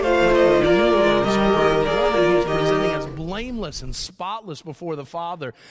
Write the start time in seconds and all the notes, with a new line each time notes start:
0.00 A3 F4 C5 F5
0.34 D#5
0.63 A#3 A#4 D5
0.93 G#3
1.23 G3 G4 D#5
1.54 D#3
1.85 A#3 G#4 D5
2.14 F4
2.45 D#3 G4 D#5